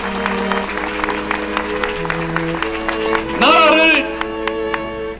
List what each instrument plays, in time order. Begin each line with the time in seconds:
0.00 cello G3, viola A#3, violin A#4 D#5
0.67 cello G#3, viola D#4, violin G#4 B4
1.94 cello E3, viola E4
2.60 cello A3, violin A4 C#5
3.23 cello G#3, violin B4
3.88 cello A3, violin A4 C#5